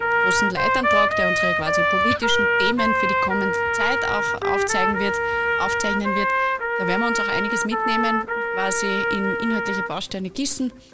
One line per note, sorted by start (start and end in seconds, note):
0.00 0.55 A#4
0.56 0.83 C5
0.83 1.09 D5
1.09 1.64 D#5
1.65 2.20 D5
2.21 2.76 A#4
2.77 3.29 C5
3.29 4.39 A#4
4.41 4.68 G4
4.68 4.93 A4
4.93 6.04 A#4
6.04 6.59 C5
6.60 7.70 A#4
7.71 8.26 A4
8.27 9.92 A#4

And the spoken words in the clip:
großen Leitantrag, der unsere quasi politischen Themen für die kommende Zeit auch aufzeigen wird, aufzeichnen wird. Da werden wir uns auch einiges mitnehmen und quasi in inhaltliche Bausteine gießen